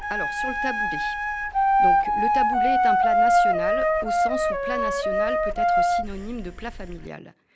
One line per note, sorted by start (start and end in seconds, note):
0.00 1.51 G#5
1.52 2.02 G5
2.03 2.53 G#5
2.53 3.03 F#5
3.03 3.52 F5
3.52 4.03 D#5
4.05 4.28 F5
4.28 4.51 D#5
4.51 5.02 C#5
5.02 5.52 D#5
5.55 6.05 F5